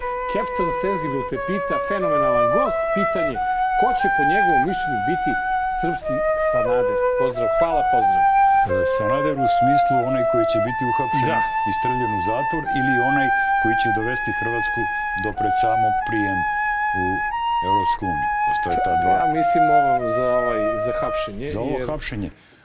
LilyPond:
\new Staff \with { instrumentName = "flute" } { \time 4/4 \tempo 4 = 90 b'2 cis''4 d''4 | e''4 fis''4 g''4 fis''4~ | fis''4 dis''4 b'4 e''8 fis''8 | g''4 c''4 f''4 e''4 |
a''2. g''4~ | g''4 gis''2 fis''4 | gis''2 ais''4 gis''4 | fis''4 f''4 dis''2 | }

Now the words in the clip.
Captain Sensible te pita, fenomenalan gost, pitanje, ko će po njegovom mišljenju biti srpski Sanader? Pozdrav, hvala, pozdrav. E, Sanader u smislu onaj koji će biti uhapšen Da. i streljan u zatvor ili onaj koji će dovesti Hrvatsku do pred samo prijem u Evropsku uniju. Postoje ta dva. Ja mislim ovo za, ovaj, za hapšenje. Za ovo jer- hapšenje,